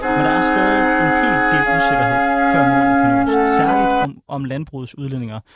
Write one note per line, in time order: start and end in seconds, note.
0.00 1.62 C4
0.00 1.63 D#4
0.00 3.25 G#4
0.00 1.64 F#5
1.63 4.05 C#4
1.63 3.25 C#4
1.63 3.26 F5
3.25 3.65 A3
3.25 3.66 A4
3.25 4.05 F#5
3.65 4.05 G#3
3.65 4.05 B4